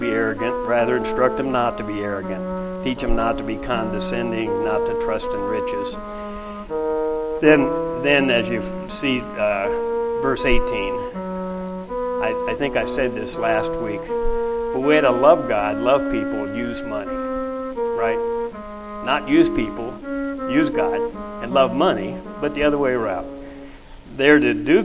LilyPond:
\new Staff \with { instrumentName = "bassoon" } { \time 4/4 \tempo 4 = 81 cis'8 b8 a4 gis4 fis4 | cis4 fis4 ais4 b4 | gis4 dis4 e4 fis4 | gis4 ais4 b4 fis4 |
b4 b,4 e4 ais4 | c'4 cis'2 c'4 | ais4 gis2 cis'8 c'8 | ais8 gis8 fis4 gis4 cis4 | }